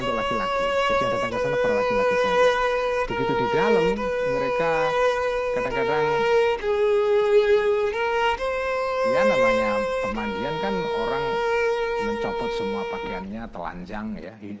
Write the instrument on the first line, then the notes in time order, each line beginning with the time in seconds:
violin
0.00 C#5
1.31 B4
3.08 A#4
3.96 B4
5.70 A#4
6.61 G#4
7.93 A#4
8.37 C5
10.15 A#4